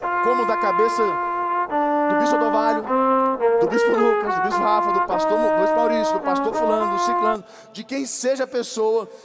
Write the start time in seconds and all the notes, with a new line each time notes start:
0.03 F4
1.69 D4
2.87 C4
3.38 A#3
3.71 A#4
3.96 G#4
4.26 F#4
4.51 F4
5.12 D#4
6.22 C#4
6.53 D#4
6.79 F4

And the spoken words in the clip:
como da cabeça do bispo Odovalho, do bispo Lucas, do bispo Rafa, do pastor do bispo Maurício, do pastor Fulano, do Ciclano, de quem seja a pessoa,